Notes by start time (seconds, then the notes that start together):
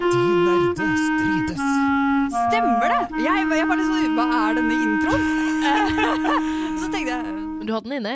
0.00 F4
0.75 D#4
1.55 C#4
2.30 A#3
3.09 D#4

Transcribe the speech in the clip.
De nerde strides. Stemmer det! Jeg, jeg var litt sånn Hva er denne introen? så tenkte jeg Men du hadde den inne.